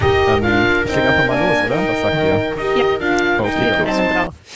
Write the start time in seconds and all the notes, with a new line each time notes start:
0.00 D#4 G4 A#4 D#5
0.42 D4 F4 F5
0.86 C4 D#4 G5
1.26 A#3 D4 G#5
1.70 D#4 G5
2.12 D#3
2.57 D#4 G4 D#5
2.99 D4 F4 F5
3.42 D#4 G5
3.84 C4 C5 A5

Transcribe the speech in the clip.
Ähm, ich leg einfach mal los, oder? Was sagt ihr? Ja. Okay, Leg einen drauf.